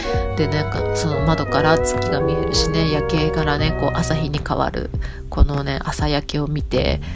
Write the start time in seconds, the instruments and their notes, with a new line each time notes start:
0.00 tuba A#3, trombone F#4, horn C#5, trumpet F#5
0.36 tuba F#3, trombone E4, horn A#4
0.75 tuba G#3, trombone D#4, horn B4
1.07 tuba A#3, trombone C#4, horn C#5, trumpet E5
1.44 tuba B3, trombone B3, horn F#4, trumpet D#5
1.79 trumpet E5
2.16 tuba E3, horn G#4, trumpet C#5
2.53 trombone A#3
2.72 trombone G#3
2.87 tuba F#3, trombone A#3, horn F#4
3.57 tuba B2, trombone F#3, trumpet D#5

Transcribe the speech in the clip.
でなんかその窓から月が見えるしね夜景からねこう朝日に変わるこのね朝焼けを見て